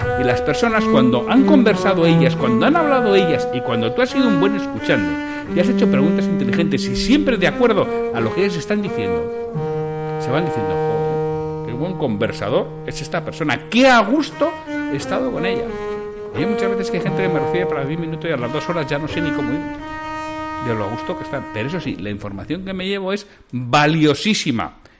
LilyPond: \new Staff \with { instrumentName = "double bass" } { \time 4/4 \tempo 4 = 88 b4 a4 g8 fis8 e8 a8 | b2 cis'4 d'4 | g2. c'8 ais8 | gis4 ais4 dis2~ |
dis1~ | dis4 dis'8 d'8 c'8 ais8 gis4 | ais4 dis2 dis'4 | d'4 dis'2. | }